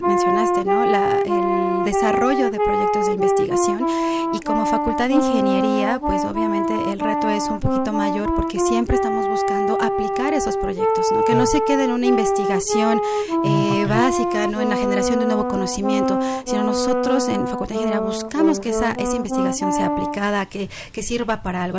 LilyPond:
\new Staff \with { instrumentName = "saxophone" } { \time 4/4 \tempo 4 = 95 f'4 g'4 f'4 g'4 | gis'4 g'8 f'8 e'4 d'4 | c'4. d'8 e'4 d'4 | c'8 d'8 e'8 f'8 g'2~ |
g'4 a'2 g'4 | gis'4 e'4 f'4 b4~ | b4 c'4 b2 | a4 g8 a8 b8 c'8 d'4 | }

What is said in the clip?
mencionaste, ¿no? La, el desarrollo de proyectos de investigación y como facultad de ingeniería, pues obviamente el reto es un poquito mayor porque siempre estamos buscando aplicar esos proyectos, ¿no? Que no se quede en una investigación eh, básica, ¿no? En la generación de un nuevo conocimiento, sino nosotros en facultad de ingeniería buscamos que esa, esa investigación sea aplicada, que, que sirva para algo.